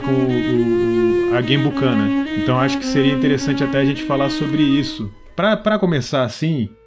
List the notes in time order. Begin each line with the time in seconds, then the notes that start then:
0.00 C#4
0.29 D#4
0.56 F4
1.42 D#4
1.70 C#4
2.25 D#4
2.55 C#4
2.81 C4
3.38 C#4
3.93 D#4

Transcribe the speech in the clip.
Com o, o a Genbukan, né? Então acho que seria interessante até a gente falar sobre isso. Pra, pra começar assim,